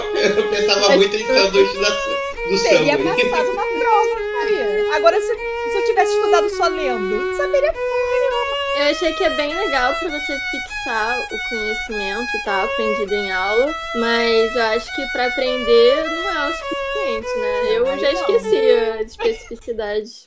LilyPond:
\new Staff \with { instrumentName = "violin" } { \time 4/4 \tempo 4 = 101 gis'2 ais'8 b'8 cis''4 | ais'4 b'4 ais'4 gis'4~ | gis'4 ais'4 gis'4 fis'4~ | fis'4 b'4 cis''4 dis''4 |
e''4 fis''4 gis''4 fis''4 | gis''4 cis''4 fis''4 e''4~ | e''4 fis''4 d''4 e''4 | cis''4 b'4 cis''4 a'4 | }